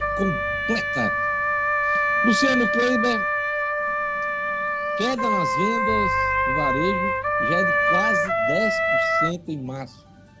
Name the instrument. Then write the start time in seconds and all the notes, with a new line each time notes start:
trumpet
0.00 D5
5.17 C5
7.23 D5
8.28 E5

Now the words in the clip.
completa. Luciano Kleiber, queda nas vendas do varejo já é de quase 10% em março.